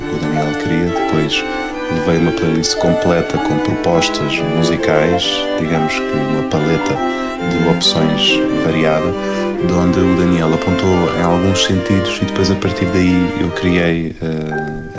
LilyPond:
<<
  \new Staff \with { instrumentName = "violin" } { \time 4/4 \tempo 4 = 138 fis''2 e''4 fis''4 | g''2 fis''2~ | fis''4 e''4 d''4 c''4 | d''4 e''2 f''4 |
e''4 f''4 d''4 c''8 d''8 | dis''4 d''4 c''2 | f''2 dis''4 d''4 | dis''4 f''2 dis''4 | }
  \new Staff \with { instrumentName = "violin" } { \time 4/4 a'1 | b'4 a'2. | b'2 gis'4 a'4 | g'1~ |
g'4 a'4 g'2 | c''4 b'4 g'2 | c''4 d''4 c''4 f'4 | ais'4 c''4 ais'2 | }
  \new Staff \with { instrumentName = "viola" } { \time 4/4 d'2 e'4 d'4~ | d'4 e'4 d'2~ | d'4 e'2. | d'4 c'2 d'4 |
c'2 b4 c'4 | g'4. f'8 e'2 | c'4 g'4. a'8 ais'4 | dis'2 d'4 g'4 | }
  \new Staff \with { instrumentName = "cello" } { \time 4/4 d4 d'4 cis'4 c'4 | b4 cis'4 d'4. cis'8 | b8 a8 gis4 e4 a4 | b4 c'2 b4 |
c'4 f4 g4 dis8 d8 | c4 g4 c4 c'8 ais8 | a4 b4 c'4 ais8 gis8 | g4 a4 ais4 dis4 | }
>>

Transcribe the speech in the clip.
o que o Daniel queria. Depois levei uma playlist completa com propostas musicais, digamos que uma paleta de opções variada, de onde o Daniel apontou em alguns sentidos e depois a partir daí eu criei uh,